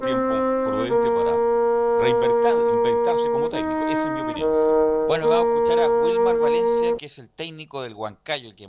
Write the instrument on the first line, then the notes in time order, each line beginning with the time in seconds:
bassoon
0.00 C4
0.89 A#3
3.52 D#4
4.38 D#3
5.21 A#3